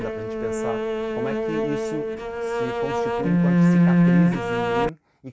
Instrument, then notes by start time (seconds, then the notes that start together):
cello
0.00 A3
2.17 A#3
3.24 F3
4.34 A#3